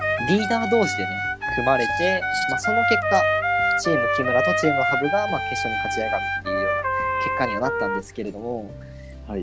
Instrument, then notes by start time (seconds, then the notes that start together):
trumpet
0.00 D#5
0.17 G#5
0.38 F#5
1.40 G#5
2.20 F#5
2.63 F5
3.02 D#5
3.41 F5
3.83 D5
4.23 D#5
4.62 F5
5.03 G5
6.44 D5
6.83 C5
7.63 A#4